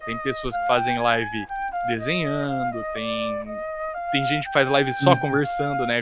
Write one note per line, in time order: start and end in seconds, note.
0.00 0.48 D#5
0.51 0.75 F5
0.75 0.97 G5
0.97 1.47 G#5
1.49 1.71 G5
1.71 1.96 F5
1.98 2.47 D#5
2.47 2.71 F5
2.71 2.95 D#5
2.95 3.44 D5
3.45 3.93 D#5
3.93 4.43 F5
4.44 5.41 G5
5.41 5.91 F5